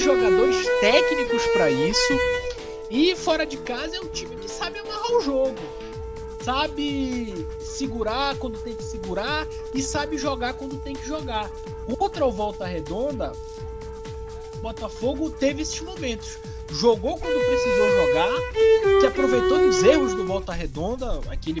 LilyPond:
\new Staff \with { instrumentName = "violin" } { \time 4/4 \tempo 4 = 94 fis'4 b'4 ais'4 b'4 | a'1~ | a'1~ | a'1~ |
a'1~ | a'1~ | a'2. b'4~ | b'4 a'8 g'8 fis'2 | }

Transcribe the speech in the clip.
jogadores técnicos para isso, e fora de casa é um time que sabe amarrar o jogo. Sabe segurar quando tem que segurar e sabe jogar quando tem que jogar. Contra o Volta Redonda, Botafogo teve esses momentos. Jogou quando precisou jogar, se aproveitou dos erros do Volta Redonda, aquele